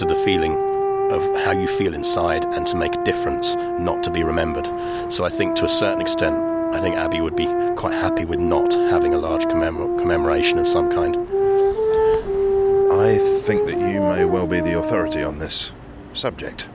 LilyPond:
\new Staff \with { instrumentName = "horn" } { \time 4/4 \tempo 4 = 125 g'1 | f'1~ | f'2. e'4~ | e'2.~ e'16 f'8.~ |
f'16 e'4 f'2 e'8.~ | e'16 f'2.~ f'16 g'8~ | g'8 a'4 g'2~ g'8 | gis'8 f'8 d'8 g'16 f'16 dis'2 | }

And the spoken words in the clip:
of the feeling of how you feel inside and to make a difference, not to be remembered. So I think to a certain extent, I think Abbie would be quite happy with not having a large commemor- commemoration of some kind. I think that you may well be the authority on this subject,